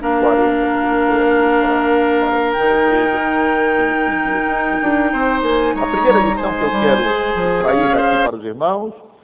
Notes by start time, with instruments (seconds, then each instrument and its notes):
0.00 bassoon A#3, clarinet D4, oboe A#4, flute F5
2.52 bassoon D#3, clarinet D#4, flute G5
4.47 bassoon D#4
4.82 bassoon D4
5.12 bassoon C4, oboe C5
5.42 bassoon A#3, flute G#5
5.74 bassoon G#3, oboe C#5, flute A#5
6.07 bassoon G3
6.36 bassoon G#3, oboe C5, flute G#5
6.71 bassoon G3
7.01 bassoon G#3, clarinet G#4
7.34 bassoon F3
7.64 bassoon C#4, oboe C#5, flute F5
7.96 oboe C5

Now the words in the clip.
40, quando ele foi ali para, para a igreja se despedir dos irmãos. A primeira lição que eu quero extrair daqui para os irmãos